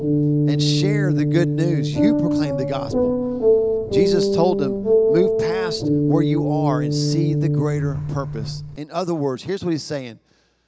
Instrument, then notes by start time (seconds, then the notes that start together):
tuba
0.00 D3
1.95 D4
2.41 C#4
2.93 B3
3.40 A3
3.90 G3
4.83 A3
5.82 D3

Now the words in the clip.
and share the good news. You proclaim the gospel. Jesus told them, move past where you are and see the greater purpose. In other words, here's what he's saying